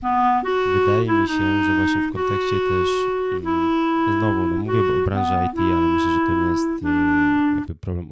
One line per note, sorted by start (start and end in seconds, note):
0.02 0.43 B3
0.43 1.06 F#4
1.06 1.27 E4
1.27 2.12 D#4
2.13 3.41 F#4
3.42 4.64 E4
4.64 5.07 F#4
5.12 5.53 B3
5.53 6.80 E4
6.80 7.65 D4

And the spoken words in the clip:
wydaje mi się, że właśnie w kontekście też mm, znowu, no mówię o branży IT, ale myślę, że to nie jest y, jakby problem